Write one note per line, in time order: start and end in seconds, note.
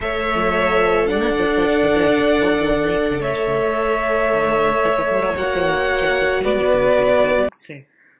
0.00 1.06 A3
0.00 5.35 A4
0.00 1.08 C#5
0.00 1.07 E5
1.06 3.20 D4
1.06 3.21 D5
1.06 3.21 F#5
3.20 5.34 A3
3.20 6.42 C#5
3.20 5.36 E5
5.35 6.44 A#3
5.35 7.49 F#4
5.35 6.43 F#5
6.44 7.49 B3
6.44 7.49 B4
6.44 7.49 D5